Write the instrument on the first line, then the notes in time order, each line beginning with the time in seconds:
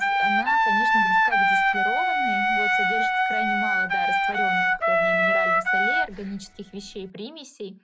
trumpet
0.00 G5
0.45 A5
1.31 G5
1.74 F#5
3.89 G5
4.33 F#5
4.80 E5
5.65 F#5